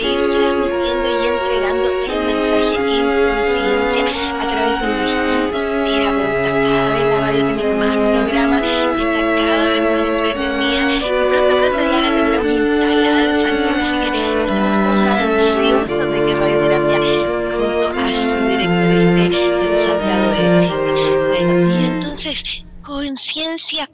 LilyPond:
<<
  \new Staff \with { instrumentName = "violin" } { \time 4/4 \tempo 4 = 87 cis''2. dis''4 | f''2 fis''2 | e''2. dis''4 | e''2. fis''4 |
d''4 e''4 fis''2~ | fis''4 e''2 d''4~ | d''4. dis''8 f''2 | d''4 dis''8 d''8 c''2 | }
  \new Staff \with { instrumentName = "violin" } { \time 4/4 gis'4 ais'2 gis'4~ | gis'2 ais'4 gis'4~ | gis'1~ | gis'4 cis''2. |
b'4. a'2~ a'8 | b'2 a'8 g'8 f'4~ | f'2. a'4 | ais'2.~ ais'8 a'8 | }
  \new Staff \with { instrumentName = "viola" } { \time 4/4 f'2 fis'4 dis'4 | cis'2. dis'4 | cis'2. c'4 | cis'8 e'2~ e'8 cis'4 |
fis'4 e'4 d'2~ | d'2 cis'4 a4~ | a4 ais4 c'4 f'4~ | f'4 dis'8 f'8 g'4 f'8 dis'8 | }
  \new Staff \with { instrumentName = "cello" } { \time 4/4 cis'4 ais2 c'4 | cis'4 b4 ais4 c'4 | cis'4 cis2 gis4 | cis'8 b8 a2 ais4 |
b4 cis'4 d'4. cis'8 | b8 a8 g4 a4 d4~ | d4 ais4 a4 f4 | ais8 a8 g8 f8 dis4 f4 | }
>>